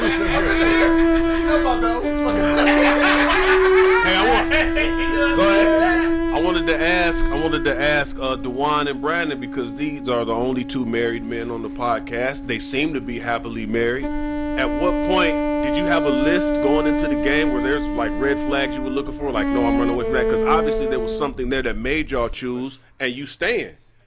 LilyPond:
\new Staff \with { instrumentName = "viola" } { \time 4/4 \tempo 4 = 90 e'2. d'4~ | d'4 fis'4 e'2~ | e'1 | cis'1~ |
cis'1~ | cis'4 d'2.~ | d'1~ | d'4 cis'4 a2 | }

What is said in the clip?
she know about those. Fucking Hey, I want. Go ahead. I wanted to ask. I wanted to ask uh, Dewan and Brandon because these are the only two married men on the podcast. They seem to be happily married. At what point did you have a list going into the game where there's like red flags you were looking for? Like, no, I'm running away from that because obviously there was something there that made y'all choose, and you stand.